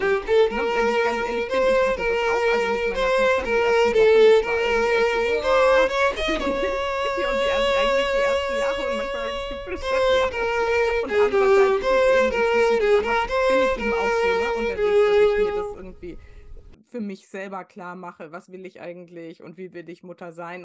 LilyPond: \new Staff \with { instrumentName = "violin" } { \time 4/4 \tempo 4 = 122 g'8 a'8 ais'2 c''4 | ais'2 c''4 ais'4 | a'4 ais'2 c''4 | cis''8 dis''8 cis''2.~ |
cis''1 | c''4 ais'4. gis'8 g'4 | c''4 ais'4 gis'8 ais'8 c''4 | ais'2 gis'2 | }